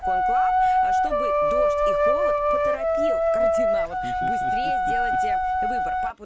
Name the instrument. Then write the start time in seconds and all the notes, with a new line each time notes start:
flute
0.00 F#5
1.09 D5
2.76 E5
3.89 F#5